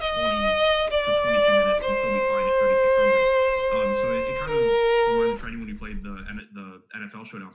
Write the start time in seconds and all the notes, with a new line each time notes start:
0.00 D#5
0.90 D5
1.81 C5
4.47 A#4